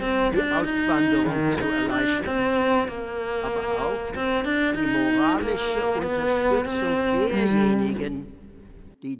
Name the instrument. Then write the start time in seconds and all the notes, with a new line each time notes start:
cello
0.00 C4
0.36 D4
0.64 D#4
1.26 D#3
1.60 D#4
1.90 D4
2.25 C4
2.87 A#3
4.15 C4
4.44 D4
4.74 D#4
5.41 A#3
6.02 B3
6.65 C4
7.31 G3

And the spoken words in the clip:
die Auswanderung zu erleichtern, aber auch die moralische Unterstützung derjenigen, die